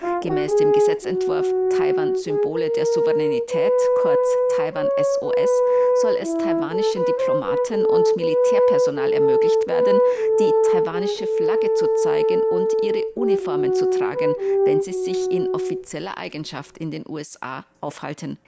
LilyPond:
\new Staff \with { instrumentName = "horn" } { \time 4/4 \tempo 4 = 121 f'8 fis'8 gis'4 fis'2~ | fis'8 gis'8 ais'2 b'4~ | b'4. cis''4 b'4.~ | b'8 e'4 a'8 b'8 c''8 b'8 a'8~ |
a'8 b'4. a'4. b'8~ | b'8 a'4. gis'8 a'4.~ | a'2~ a'8 g'8 fis'4~ | fis'8 b'8 g'4 fis'2 | }